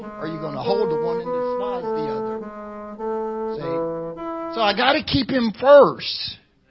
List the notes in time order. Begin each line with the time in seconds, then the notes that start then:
0.00 G#3
0.63 A#3
1.23 B3
1.80 A3
2.40 G#3
2.97 A3
3.59 E3
4.15 E4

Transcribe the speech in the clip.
or you're going to hold the one and despise the other. See? So I got to keep him first.